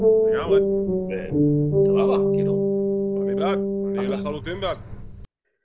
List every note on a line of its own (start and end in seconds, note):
0.00 0.42 A3
0.47 0.86 G3
0.86 1.29 F#3
1.31 1.71 D3
1.71 4.24 G3